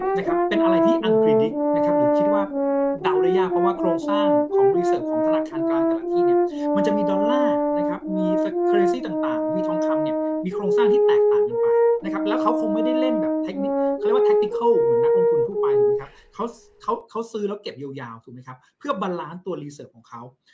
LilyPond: \new Staff \with { instrumentName = "horn" } { \time 4/4 \tempo 4 = 120 g'8 f'8 e'4 a4 d'4~ | d'4 cis'4 fis'4 f'8 e'8 | d'4 g'8 f'8 dis'4 e'4 | f'4 d'2. |
dis'4 f'4 dis'2~ | dis'4 gis'2 ais'4 | dis'2. cis'4 | gis'4 ais'2 gis'4 | }